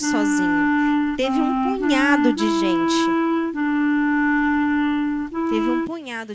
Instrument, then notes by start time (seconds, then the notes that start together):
clarinet
0.00 D4
1.19 C4
1.78 D4
2.36 E4
3.53 D4
5.31 E4